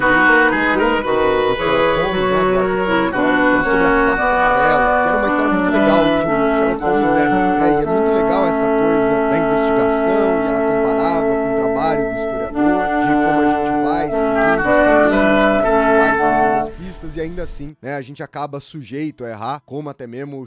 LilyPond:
<<
  \new Staff \with { instrumentName = "flute" } { \time 4/4 \tempo 4 = 115 b'2. cis''4~ | cis''2 b'4 cis''4 | d''2. e''4~ | e''4 fis''2 e''4~ |
e''1~ | e''1 | fis''2. e''4 | d''4 e''2 fis''4 | }
  \new Staff \with { instrumentName = "oboe" } { \time 4/4 fis'4 gis'8 ais'8 b'2~ | b'4 ais'4 fis'2~ | fis'2. b'4 | a'1~ |
a'1~ | a'1~ | a'2.~ a'8 g'8 | fis'4 b'4 a'2 | }
  \new Staff \with { instrumentName = "clarinet" } { \time 4/4 dis'2 fis'4 gis'4 | fis'4. e'8 d'4 cis'4 | b2 d'2 | cis'4 d'2 cis'4~ |
cis'1~ | cis'1 | d'2. cis'4 | d'2 cis'4 a4 | }
  \new Staff \with { instrumentName = "bassoon" } { \time 4/4 b8 ais8 gis4 dis4 e4 | fis2 b,4 ais4 | b2~ b8 fis8 g8 e8 | a4 d8 e8 fis8 d8 a4~ |
a1~ | a1 | d'4 d2 a4 | b8 a8 g4 a4 d4 | }
>>